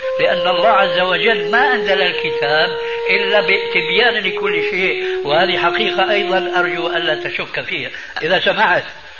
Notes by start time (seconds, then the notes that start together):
0.00 C5
1.07 G#4
2.10 A#4
4.21 G#4
4.77 F#4
5.27 F4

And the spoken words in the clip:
لأن الله عز وجل ما أنزل الكتاب إلا بتبيان لكل شيء وهذه حقيقة أيضا أرجو ألا تشك فيها. إذا سمحت